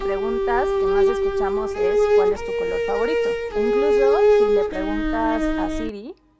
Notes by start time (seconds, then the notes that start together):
0.00 G4
1.74 G#4
2.36 A#4
3.51 G#4
4.71 D#4